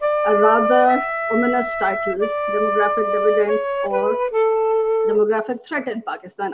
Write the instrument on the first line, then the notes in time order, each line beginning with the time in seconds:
saxophone
0.00 D5
0.86 E5
2.18 D5
3.45 C#5
3.89 B4
4.30 A4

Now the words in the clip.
a rather ominous title, demographic dividend or demographic threat in Pakistan.